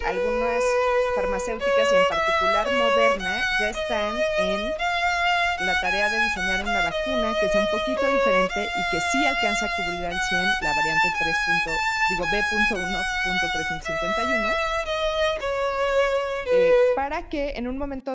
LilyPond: \new Staff \with { instrumentName = "violin" } { \time 4/4 \tempo 4 = 113 b'2. cis''4 | e''4 cis''4 fis''4 dis''4~ | dis''4 f''4. fis''8 gis''4 | fis''8 f''8 dis''2 cis''4 |
f''2. fis''4 | a''4 gis''4 a''4 gis''4 | fis''2 e''2 | dis''4 cis''2 b'4 | }